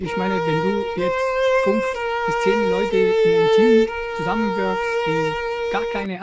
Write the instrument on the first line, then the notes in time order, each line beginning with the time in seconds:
violin
0.04 A#4
0.97 C5
1.94 A#4
2.91 A4
3.87 A#4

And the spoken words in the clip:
ich meine, wenn du jetzt fünf bis zehn Leute in ein Team zusammenwirfst, die gar keine